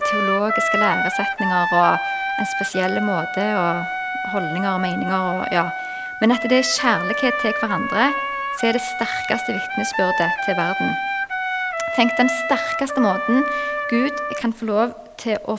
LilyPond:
\new Staff \with { instrumentName = "trumpet" } { \time 4/4 \tempo 4 = 133 d''4 e''4 fis''8 g''8 a''4 | g''2 fis''2~ | fis''1~ | fis''2 e''4 d''4~ |
d''4 cis''2 fis''4~ | fis''4. g''8 a''4 g''4~ | g''4 fis''4 e''2~ | e''8 d''2.~ d''8 | }